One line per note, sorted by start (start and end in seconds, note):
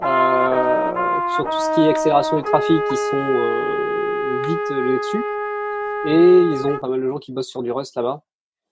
0.02 0.51 F4
0.51 0.95 D#4
0.95 1.44 F4
1.45 2.43 D#4
2.45 6.82 G#4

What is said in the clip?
euh, sur tout ce qui est accélération du trafic ils sont euh, vite le dessus et ils ont pas mal de gens qui bossent sur du Rust là-bas.